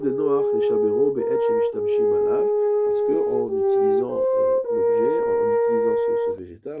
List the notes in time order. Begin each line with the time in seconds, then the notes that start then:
0.00 G#4
1.16 A#4
1.73 G#4
3.47 G4
4.08 C5
4.64 A#4